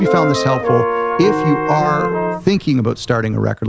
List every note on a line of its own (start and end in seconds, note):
0.00 0.59 A3
0.00 0.62 C4
0.00 0.59 C5
0.00 0.34 F5
0.34 0.63 D#5
0.59 1.19 A#3
0.59 1.21 F4
0.59 1.78 A#4
0.59 1.22 C#5
1.21 1.77 D#3
1.21 1.80 F#4
1.21 2.41 C5
1.77 2.36 F3
1.77 2.11 F4
1.77 2.38 A4
2.12 2.42 D#4